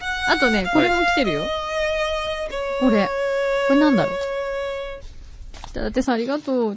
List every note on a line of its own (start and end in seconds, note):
0.00 0.62 F#5
0.64 1.24 F5
1.24 2.49 D#5
2.50 5.00 C#5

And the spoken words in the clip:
あとね、これも来てるよ。これ。これなんだろう？北舘さんありがとう。